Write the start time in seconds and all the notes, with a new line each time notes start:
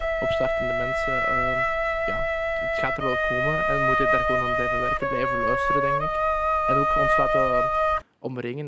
0.00 E5
2.99 D#5
5.00 C#5
6.00 D#5